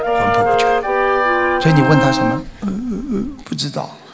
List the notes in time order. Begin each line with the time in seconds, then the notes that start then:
0.00 A#3 A#4 D5 F5
0.44 G#4 C5
0.81 B3 G4 D5 G5
1.24 F4
1.61 C4 D#4 C5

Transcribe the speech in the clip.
魂魄不全，所以你问他什么，呃呃呃，不知道，